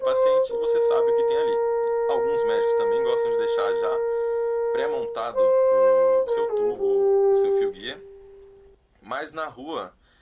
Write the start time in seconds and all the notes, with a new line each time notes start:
0.00 C5
0.49 A#4
5.34 C5
6.27 A#4
6.49 G#4
6.78 G4